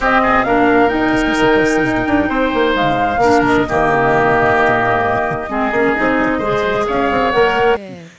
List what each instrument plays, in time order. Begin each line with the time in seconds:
0.00 bassoon C4, clarinet C4, oboe G4, flute D#5
0.23 oboe G#4
0.43 bassoon A#3, clarinet D4, oboe A#4, flute F5
0.88 clarinet D#4, bassoon D#4, flute G5
1.37 bassoon D#3
1.85 bassoon D#4
2.07 bassoon D4
2.28 bassoon C4, oboe C5
2.54 bassoon A#3
2.74 bassoon G#3, flute F5
3.17 bassoon A#3, clarinet D4, oboe A#4
3.45 flute D#5
3.67 bassoon D#3, clarinet A#3, oboe G4
5.49 bassoon G#3, clarinet C4, oboe G#4
5.71 bassoon A#3, clarinet C#4
5.95 bassoon C4, clarinet D#4
6.38 bassoon G#3, clarinet G#4, oboe C5
6.87 bassoon C#4, oboe C#5, flute F5
7.10 bassoon C4
7.30 bassoon A#3, clarinet A#4, flute F#5